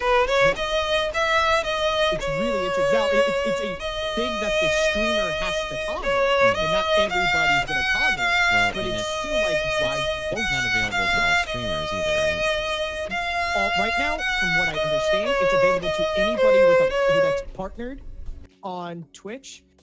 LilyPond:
\new Staff \with { instrumentName = "violin" } { \time 4/4 \tempo 4 = 110 b'8 cis''8 dis''4 e''4 dis''4 | cis''2. dis''4~ | dis''2. cis''4 | dis''4 f''4 fis''4 f''4 |
dis''2. fis''4 | f''4 dis''2. | f''2 fis''4 dis''4 | cis''4 dis''4 c''4 cis''4 | }